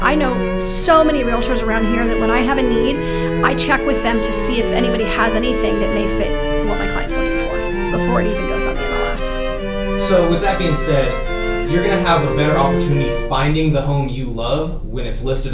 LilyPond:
<<
  \new Staff \with { instrumentName = "violin" } { \time 4/4 \tempo 4 = 144 cis''2 dis''2 | e''4 cis''4 b'2~ | b'4 cis''2 d''4 | e''8 d''8 cis''2 d''4 |
f''4 g''4 a''2 | g''4 f''4 dis''4 d''4~ | d''4 e''2 f''4 | d''4 c''2 d''4 | }
  \new Staff \with { instrumentName = "violin" } { \time 4/4 ais'2 b'2~ | b'4 a'2 gis'4~ | gis'4 a'2. | b'4 a'2.~ |
a'4 c''4. ais'8 c''4~ | c''4 d''4 c''4 b'4~ | b'4 c''2. | ais'2 a'4 ais'4 | }
  \new Staff \with { instrumentName = "viola" } { \time 4/4 fis'1 | e'2 fis'4 e'4~ | e'2. fis'4 | e'2. d'4~ |
d'4 e'4 f'2 | g'4 gis'4 g'2~ | g'2. f'4~ | f'4 g'4 f'2 | }
  \new Staff \with { instrumentName = "cello" } { \time 4/4 fis2 b4 a4 | gis4 a4 d4 e4~ | e4 a4 gis4 fis4 | gis4 a4 a,4 d4 |
d'4 c'8 ais8 a8 g8 f4 | c'4 b4 c'4 g4~ | g4 c'4 ais4 a4 | ais4 dis4 f4 ais,4 | }
>>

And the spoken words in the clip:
I know so many realtors around here that when I have a need, I check with them to see if anybody has anything that may fit what my client's looking for before it even goes on the MLS. So, with that being said, you're going to have a better opportunity finding the home you love when it's listed